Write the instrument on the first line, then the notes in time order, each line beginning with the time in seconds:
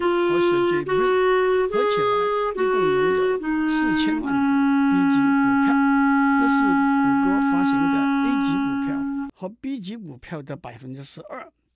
clarinet
0.00 F4
0.86 F#4
1.69 G#4
2.54 F#4
3.39 D#4
4.21 C#4